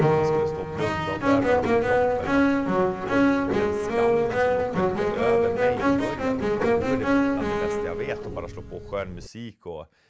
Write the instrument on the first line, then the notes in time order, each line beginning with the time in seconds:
double bass
0.00 D#3
0.78 D#4
1.21 C#4
1.42 B3
1.64 A#3
1.82 B3
2.26 C#4
2.66 F#3
3.07 C#4
3.52 G#3
3.89 A#3
4.32 B3
4.74 F#3
4.95 G#3
5.16 A#3
5.56 B3
5.80 C#4
5.98 D#4
6.18 C4
6.41 G#3
6.63 A#3
6.81 C4
7.02 C#4
7.40 G#3